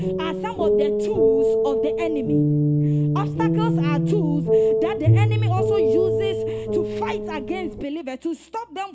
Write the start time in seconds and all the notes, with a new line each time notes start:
0.00 F#3
0.58 G#3
1.14 A3
2.24 D3
3.35 E3
4.45 A3
5.04 A2
5.57 A3
6.66 G#3